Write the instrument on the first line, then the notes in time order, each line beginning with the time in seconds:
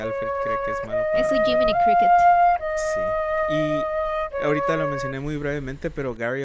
flute
0.00 C#5
0.88 D#5
1.72 F5
2.59 D#5
4.31 C#5